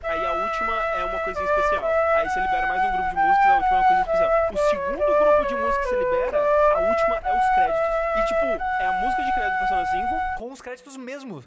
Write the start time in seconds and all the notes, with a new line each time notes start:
0.02 E5
1.34 D5
1.81 E5
2.23 F#5
3.14 G5
3.59 F#5
4.06 E5
4.54 D5
4.74 C#5
4.98 D5
5.42 C#5
5.85 B4
6.32 D5
6.74 E5
7.22 F#5
7.67 E5
8.58 F#5